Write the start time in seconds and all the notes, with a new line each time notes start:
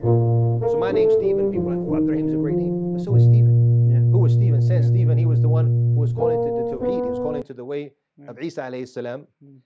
0.02 A#2
0.60 A#3
0.92 A3
1.21 G3
1.55 F3
1.88 D#3
2.47 F3
3.08 A#2
6.17 A#3
6.80 B3